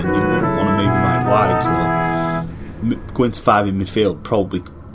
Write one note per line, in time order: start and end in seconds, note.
0.00 0.42 D#3
0.00 0.81 F#3
0.00 0.41 F#4
0.00 0.42 B4
0.41 0.82 C#3
0.41 1.22 E4
0.41 0.82 A4
0.84 1.64 B2
0.84 2.46 B3
0.84 1.24 G#4
1.24 1.64 D#4
1.24 1.66 A4
1.64 2.45 E3
1.64 2.45 E4
1.64 2.47 G#4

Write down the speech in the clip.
And you wouldn't want to move him out wide, so going to five in midfield probably